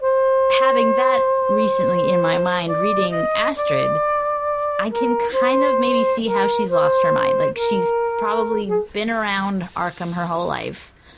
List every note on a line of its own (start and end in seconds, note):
0.00 2.66 C5
2.66 3.09 D5
3.09 3.54 D#5
3.55 4.88 D5
4.89 5.31 A#4
5.31 6.20 C5
6.24 6.69 A#4
6.69 7.54 C5
7.54 8.65 A#4
8.65 8.87 G#4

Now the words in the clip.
having that recently in my mind, reading Astrid, I can kind of maybe see how she's lost her mind. Like, she's probably been around Arkham her whole life